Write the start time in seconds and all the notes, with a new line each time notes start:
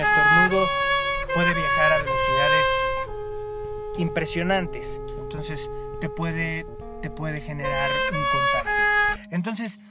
0.01 G#4
0.49 C#5
1.28 C5
1.53 C#5
2.05 C5
3.06 G#4
7.62 C5
8.12 C#5
8.65 G#4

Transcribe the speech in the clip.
estornudo puede viajar a velocidades impresionantes, entonces te puede, te puede generar un contagio. Entonces